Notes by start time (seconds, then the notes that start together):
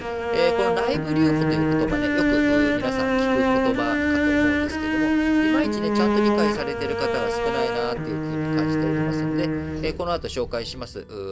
0.00 A#3
0.95 D#3
1.90 D4
2.80 C4
3.75 D4
4.70 D#4
5.62 G#3
6.55 A#3
7.97 D#3